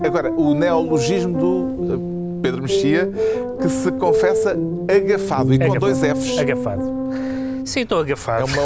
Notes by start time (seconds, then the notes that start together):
0.00 F4
0.22 E4
0.44 D4
0.67 C4
0.87 A#3
1.34 C4
1.76 F3
2.67 G3
3.15 A3
3.33 B3
3.57 C4
4.04 A3
4.52 E3
4.70 F3
4.88 G3
5.36 C3
5.84 C4
6.25 B3
6.76 C4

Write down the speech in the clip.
Agora, o neologismo do eh, Pedro Mexia, que se confessa agafado e com Agafado. dois Fs. Agafado. Sim, estou É agafado. uma